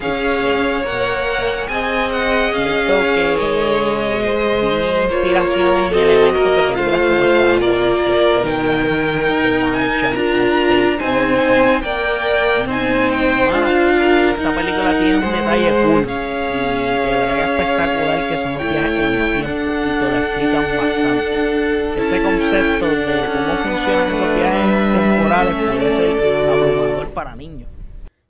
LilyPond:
<<
  \new Staff \with { instrumentName = "violin" } { \time 4/4 \tempo 4 = 71 f''4 fis''4 gis''8 fis''8 f''4 | dis''2 cis''4 dis''4 | f''4 d''4 g''4. gis''8 | ais''4 gis''4 g''4 gis''8 g''8 |
f''4 fis''2 f''4~ | f''2 g''4 fis''4~ | fis''2 a''8 g''8 fis''4~ | fis''4 e''4. d''4. | }
  \new Staff \with { instrumentName = "violin" } { \time 4/4 cis''2 dis''4. cis''8~ | cis''4 c''4. ais'8 a'8 ais'8 | c''4 ais'2.~ | ais'4 c''4 d''4 c''4~ |
c''8 ais'4. c''4 cis''4~ | cis''2. a'4~ | a'1 | b'2 a'2 | }
  \new Staff \with { instrumentName = "viola" } { \time 4/4 gis'4 ais'4 gis'2~ | gis'2 f'4 fis'4 | f'2 dis'2 | f'4 dis'4 ais'4 dis'4 |
f'4 dis'4 gis'2~ | gis'2 e'4 d'4~ | d'2 e'4 d'4~ | d'2 cis'4 fis'4 | }
  \new Staff \with { instrumentName = "cello" } { \time 4/4 cis'4 ais4 c'4 cis'4 | gis2 ais4 c'8 ais8 | a4 ais4 dis4 dis'4 | d'4 c'4 ais4 c'4 |
d'4 dis'4 gis4 cis'4~ | cis'2 a4 d'4~ | d'2 cis'4 d'8 cis'8 | b8 a8 g4 a4 d4 | }
>>